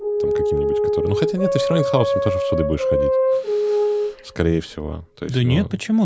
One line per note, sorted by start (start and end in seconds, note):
0.00 1.36 G#4
1.36 2.75 C#5
2.77 3.44 C5
3.44 4.14 G#4